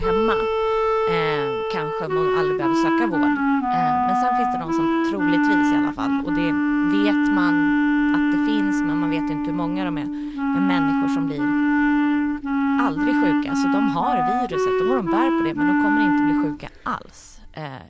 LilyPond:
\new Staff \with { instrumentName = "clarinet" } { \time 4/4 \tempo 4 = 116 a'1 | fis'4 e'4 d'8 cis'8 b4~ | b4 e'4 d'4. cis'8 | d'1~ |
d'1 | cis'2 d'2 | cis'4 d'4 cis'4 b4 | fis'4 e'4 d'2 | }